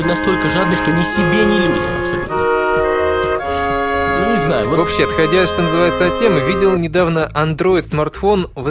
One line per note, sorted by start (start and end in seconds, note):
0.00 1.13 G#3
0.00 1.11 D#4
0.00 2.28 G#4
0.00 1.13 C5
1.11 2.26 F3
1.11 2.24 F4
1.11 2.27 C#5
2.27 3.40 D#3
2.27 3.40 F#4
2.27 2.83 A#4
2.27 3.38 D#5
2.83 3.38 C5
3.38 4.53 C#3
3.38 6.22 G#4
3.38 4.50 C#5
3.38 4.51 F5
4.50 5.67 G#3
4.50 6.77 C5
4.50 6.77 D#5
5.67 6.77 C4
6.22 6.77 G4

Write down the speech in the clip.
есть настолько жадный, что ни себе, ни людям абсолютно. Ну, не знаю, вот Вообще, отходя, что называется, от темы, видел недавно Android смартфон, вы